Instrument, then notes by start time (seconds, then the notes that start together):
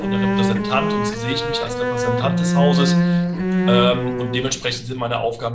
cello
0.00 G3
0.57 G#3
1.13 A#3
1.67 B3
2.22 F3
3.38 F#3
3.91 B2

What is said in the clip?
und der Repräsentant. Und so sehe ich mich als Repräsentant des Hauses. Ähm, und dementsprechend sind meine Aufgaben